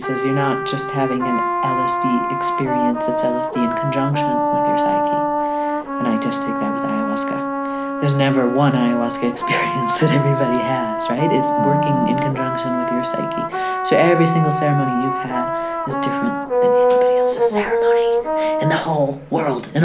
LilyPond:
\new Staff \with { instrumentName = "trombone" } { \time 4/4 \tempo 4 = 102 g'2 f'2~ | f'8 d'8 dis'4 e'4 d'4~ | d'2 cis'2~ | cis'1 |
f'4 e'2 d'4~ | d'4 e'2 fis'4~ | fis'2 e'4 cis'4 | b4. ais16 gis16 ais4 dis'4 | }